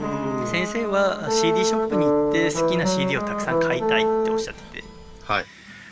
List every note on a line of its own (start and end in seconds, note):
0.00 1.25 G#3
1.25 1.88 A3
1.88 2.51 D3
2.53 2.82 E3
2.82 3.13 F#3
3.15 3.46 G#3
3.47 3.78 E3
3.78 4.42 A3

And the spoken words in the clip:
先生は CD ショップに行って好きな CD をたくさん買いたいっておっしゃってて はい。